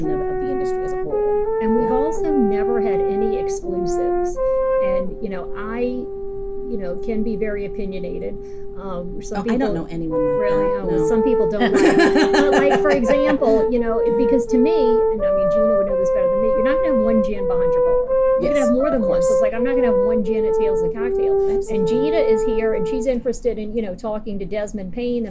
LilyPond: \new Staff \with { instrumentName = "horn" } { \time 4/4 \tempo 4 = 83 fis'4. gis'8 a'4 g'4~ | g'4 f'4 c''4 g'4~ | g'1~ | g'2 b'4 a'4 |
g'2 c''8 a'8 ais'4 | a'4 d''4 c''2 | b'4 c''8 d''8 e''16 c''8. b'4 | a'4 g'4 a'2 | }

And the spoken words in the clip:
and of, of the industry as a whole And we've Yeah. also never had any exclusives. And, you know, I, you know, can be very opinionated. Um, some Oh, people, I don't know anyone like really, that oh, no. some people don't like. but like for example, you know, because to me, and I mean Gina would know this better than me. You're not going to have one gin behind your bar. You're going Yes, to have more than one. So it's like I'm not going to have one gin at Tales of the Cocktail. Absolutely. And Gina is here, and she's interested in you know talking to Desmond Payne, the